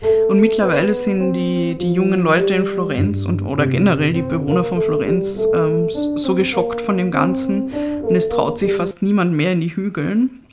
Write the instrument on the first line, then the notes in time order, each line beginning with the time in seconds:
tuba
0.02 A3
0.61 B3
1.19 C4
1.78 F3
2.36 G3
2.95 G2
3.56 C3
4.13 C4
4.48 A#3
4.74 A3
5.05 G3
5.37 A3
5.94 D4
6.23 C4
6.52 A#3
7.12 C4
7.72 D4
8.03 A3
8.29 A#3
8.62 G3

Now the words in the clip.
Und mittlerweile sind die, die jungen Leute in Florenz und oder generell die Bewohner von Florenz ähm, so geschockt von dem Ganzen und es traut sich fast niemand mehr in die Hügeln.